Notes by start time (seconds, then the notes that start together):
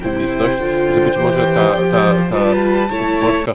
0.00 C3 E4 C5 G5
0.59 D3 F4
1.14 E3 G4
1.74 F3
2.29 G3 F4 B4 A5
2.89 A3 E4 C#5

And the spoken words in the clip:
publiczność, że być może ta, ta, ta polska